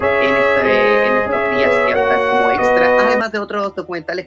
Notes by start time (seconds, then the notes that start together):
0.00 C#4 G#4 C#5 E5
0.63 G#3 C5 D#5
1.25 C#4 E5
1.31 C#5
1.63 B3
1.93 A#3 F#4 F#5
2.58 B3 B4 D#5